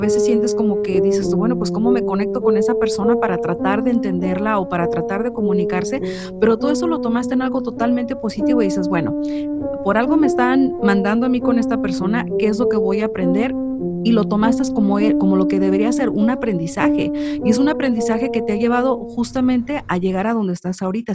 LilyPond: \new Staff \with { instrumentName = "tuba" } { \time 4/4 \tempo 4 = 100 gis4. g8 f4 g4 | a4 ais4 c'4 cis'4 | ais4 gis4 fis4 b4~ | b4 cis'4 d'2 |
cis'8. d'16 f'4 ais4 c'4 | f8 g8 a4 c'4 f4 | c'4 d'2 cis'4 | d'4 b4 ais2 | }